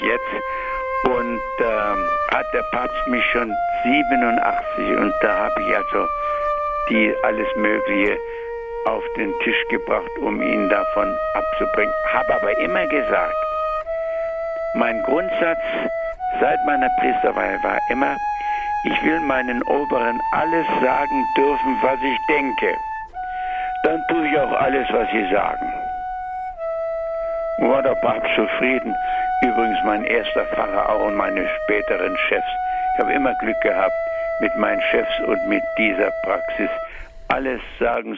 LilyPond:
\new Staff \with { instrumentName = "flute" } { \time 4/4 \tempo 4 = 52 c''4. d''8 dis''4 f''4 | dis''4 d''4 c''4 ais'4~ | ais'4 dis''2. | e''2 fis''4 gis''4~ |
gis''4 a''2. | fis''2. e''4~ | e''4 fis''4 dis''2 | fis''4 e''2. | }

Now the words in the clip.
jetzt. Und äh, hat der Papst mich schon 87 und da habe ich also die alles Mögliche auf den Tisch gebracht, um ihn davon abzubringen. Habe aber immer gesagt, mein Grundsatz seit meiner Priesterweihe war immer, ich will meinen Oberen alles sagen dürfen, was ich denke. Dann tue ich auch alles, was sie sagen. Und war der Papst zufrieden. Übrigens mein erster Pfarrer auch und meine späteren Chefs. Ich habe immer Glück gehabt mit meinen Chefs und mit dieser Praxis, alles sagen